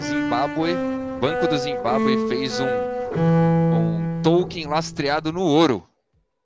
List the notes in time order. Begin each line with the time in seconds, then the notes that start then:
0.00 D4
0.60 C4
1.23 B3
1.88 A3
2.50 B3
3.15 E3